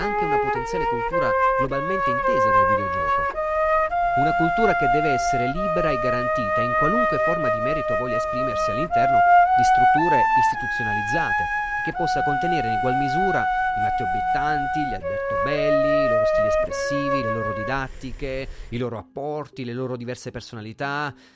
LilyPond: \new Staff \with { instrumentName = "flute" } { \time 4/4 \tempo 4 = 108 gis'4 ais'4 c''4 cis''4 | c''4 cis''4 dis''4 f''4~ | f''2 dis''2~ | dis''1 |
f''4 fis''4 a''4 gis''4~ | gis''4. fis''2~ fis''8~ | fis''2. cis''4 | dis''2 cis''2 | }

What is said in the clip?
anche una potenziale cultura globalmente intesa del videogioco. Una cultura che deve essere libera e garantita in qualunque forma di merito voglia esprimersi all'interno di strutture istituzionalizzate che possa contenere in egual misura i Matteo Bittanti, gli Alberto Belli, i loro stili espressivi, le loro didattiche, i loro apporti, le loro diverse personalità,